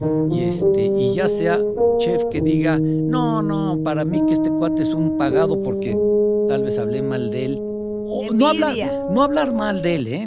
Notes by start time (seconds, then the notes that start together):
0.00 D#3
0.29 F3
0.60 G3
1.17 G#3
1.76 A#3
2.37 D#3
4.11 D#4
5.29 G3
5.87 G#3
8.81 C#4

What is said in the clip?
y este y ya sea chef que diga, "No, no, para mí que este cuate es un pagado porque tal vez hablé mal de él." O no hablar, no hablar mal de él, ¿eh?